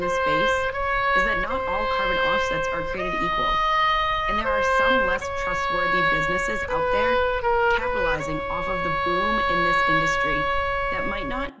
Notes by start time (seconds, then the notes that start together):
0.00 C5
0.72 C#5
1.49 C5
2.97 D#5
4.44 C5
5.20 C#5
6.68 B4
7.42 A#4
7.80 B4
8.19 C#5